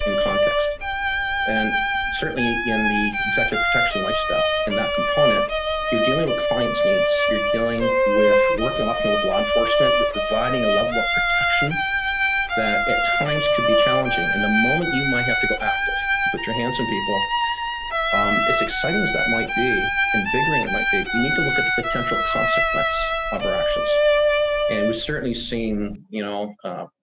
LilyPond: \new Staff \with { instrumentName = "violin" } { \time 4/4 \tempo 4 = 77 d''4 g''2 gis''4 | g''8 f''8 dis''4 d''4 dis''4 | d''2 c''4 dis''4 | d''4 dis''4 f''4 g''4 |
f''4 d''4 g''4 fis''4 | g''4 ais''2 e''4 | fis''4 g''4 a''8 g''8 fis''4 | e''2 d''2 | }